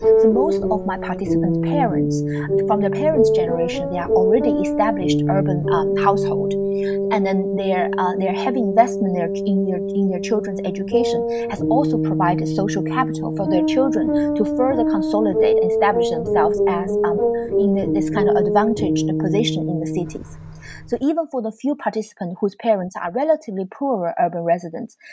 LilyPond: \new Staff \with { instrumentName = "tuba" } { \time 4/4 \tempo 4 = 96 a8 g8 fis4 e4 d4 | g4 a8 b8 cis'8 a8 d'4 | d4 g2.~ | g1~ |
g4. ais4 dis4.~ | dis4. dis'4 d'4 dis'8~ | dis'8 a4 ais8 gis8 g8 gis8 ais8 | g8 dis8 gis4 dis2 | }